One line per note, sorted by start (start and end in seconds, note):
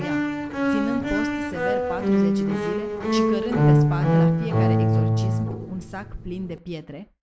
0.00 0.50 D4
0.52 1.02 C#4
1.03 1.53 D4
1.54 2.00 B3
2.00 2.51 G3
2.52 3.02 G#3
3.03 3.53 A3
3.55 4.03 D3
4.03 4.52 E3
4.52 5.53 A2